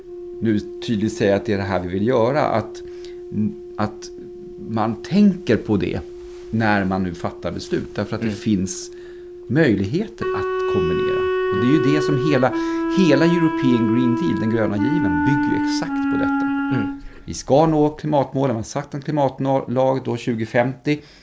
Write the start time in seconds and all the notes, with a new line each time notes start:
0.00 F4
10.19 F#4
12.48 E4
14.74 D4
15.84 C#4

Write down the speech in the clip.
nu tydligt säger att det är det här vi vill göra, att, att man tänker på det när man nu fattar beslut. Därför att det finns möjligheter att kombinera. Och det är ju det som hela, hela European Green Deal, den gröna given, bygger ju exakt på detta. Vi ska nå klimatmålen, man har sagt en klimatlag då 2050.